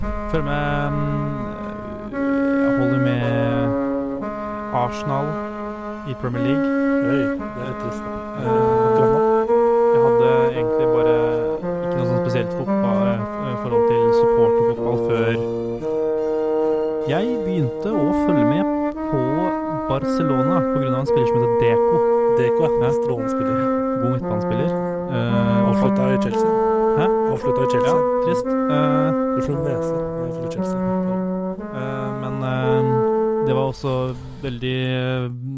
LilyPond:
\new Staff \with { instrumentName = "bassoon" } { \time 4/4 \tempo 4 = 57 gis2 cis'4 cis4 | gis2 cis'4 gis4 | a4 ais4 dis4 f4 | g8 gis8 ais4 ais,4 dis4~ |
dis4 d'4 dis'4 c'4 | ais2 c'4 f4 | g4 a4 b4 c'4 | e4 fis4 gis4 a4 | }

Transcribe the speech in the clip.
følger med mm, Jeg holder med Arsenal i Premier League. Oi, det er litt trist, da. Eh, Akkurat nå. Jeg hadde egentlig bare ikke noe sånn spesielt eh, forhold til supporterfotball før jeg begynte å følge med på Barcelona pga. en spiller som heter Deco. Deco, ja. Ja. Strålende spiller. God midtbanespiller. Uh, og Avslutta i Chelsea. Hæ? Avslutta i Chelsea. Ja, trist. Eh, Eller Fluminese. Han var for i Chelsea. periode. eh, men uh, det var også veldig eh,